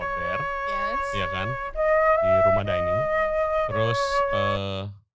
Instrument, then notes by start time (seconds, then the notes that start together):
flute
0.00 C#5
1.74 D#5
2.16 E5
2.64 D#5
3.70 C#5